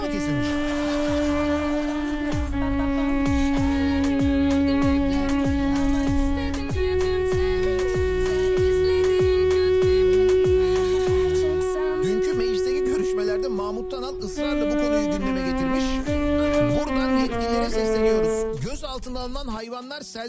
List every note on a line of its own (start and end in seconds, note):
0.00 2.50 D4
2.50 6.73 C#4
6.75 14.35 F#4
14.35 15.20 D4
15.20 16.04 C4
16.05 16.86 D4
16.86 17.29 C4
17.29 17.71 A#3
17.72 18.56 A3